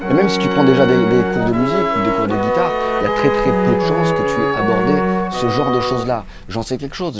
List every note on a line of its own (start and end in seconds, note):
0.00 1.54 F#3
0.00 1.34 C#4
0.00 1.53 A#4
0.00 1.52 F#5
1.34 1.51 D#4
1.51 2.29 C#4
1.51 2.27 E4
1.51 1.91 G#4
1.51 2.28 E5
1.91 2.29 A#4
2.29 2.67 B3
2.29 3.05 F#4
2.29 4.55 B4
2.29 3.78 D#5
2.67 3.05 A3
3.05 3.43 G#3
3.05 4.56 G#4
3.44 3.81 F#3
3.78 4.18 E3
3.78 5.30 C#5
4.18 4.56 C#3
4.55 5.32 F#3
4.55 6.08 F#4
4.55 5.31 A#4
5.32 6.08 B2
5.32 6.08 B4
5.32 6.08 D#5